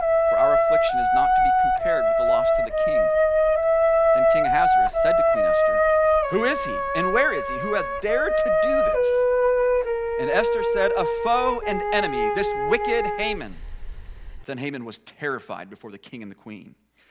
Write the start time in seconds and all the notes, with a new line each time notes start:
0.00 E5
0.88 F#5
1.78 E5
2.69 D#5
3.56 E5
4.43 F#5
4.93 E5
5.35 D#5
6.22 C#5
8.05 D#5
8.94 B4
9.84 A#4
11.61 G#4